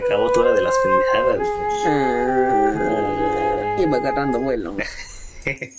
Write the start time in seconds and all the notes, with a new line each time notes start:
0.00 B4
0.43 C5
1.35 G#4
2.26 G4
2.74 G#4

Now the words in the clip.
acabó toda de las pendejadas, güey. Ah, iba agarrando vuelo. güey.